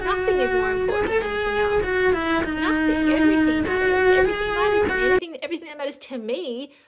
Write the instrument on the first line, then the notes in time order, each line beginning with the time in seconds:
cello
0.00 F#4
0.89 G#4
1.06 A4
1.21 G#4
1.82 F#4
2.13 E4
2.44 D#4
3.67 F#4
4.25 G#4
4.88 F#4